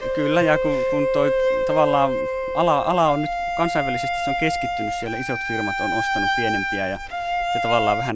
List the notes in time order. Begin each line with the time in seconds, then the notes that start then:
0.00 C5
3.03 F5
5.05 G5
7.10 F5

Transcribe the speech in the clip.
Ja, kyllä, ja kun, kun toi tavallaan ala, ala on nyt kansainvälisesti se on keskittynyt, siellä isot firmat on ostanut pienempiä ja se tavallaan vähän